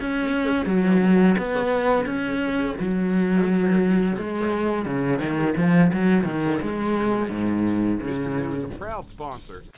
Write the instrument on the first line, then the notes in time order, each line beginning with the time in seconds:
cello
0.00 C#4
0.66 F#3
1.38 B3
2.05 C#4
2.79 F#3
4.16 G#3
4.85 C#3
5.19 D#3
5.56 F3
5.93 F#3
6.24 D#3
6.62 G#3
7.29 G#2
8.00 C#3